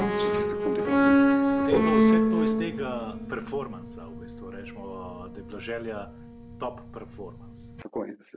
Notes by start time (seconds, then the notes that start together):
0.00 G#3
0.85 C#4
1.75 A3
2.60 A#3